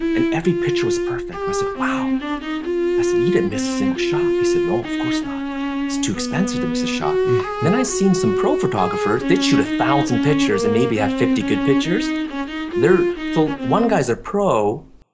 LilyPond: \new Staff \with { instrumentName = "viola" } { \time 4/4 \tempo 4 = 137 e'4 f'2 g'4 | c'4 d'8 dis'8 f'2 | c'4 f'2 dis'4 | cis'2 b2 |
fis'4 gis'4 fis'2 | gis'4 cis'4 dis'4 cis'4 | ais4 c'4 cis'4 dis'4 | cis'8 dis'8 f'4 dis'8. cis'16 c'4 | }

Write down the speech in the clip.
And every picture was perfect. And I said, wow, I said, you didn't miss a single shot. He said, no, of course not. It's too expensive to miss a shot. Mm-hmm. then I seen some pro photographers, they'd shoot a thousand pictures and maybe have 50 good pictures. They're, so one guy's a pro